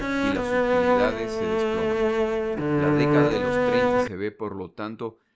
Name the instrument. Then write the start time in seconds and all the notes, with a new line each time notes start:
cello
0.00 C#4
0.35 B3
1.09 A3
2.58 D3
3.32 B3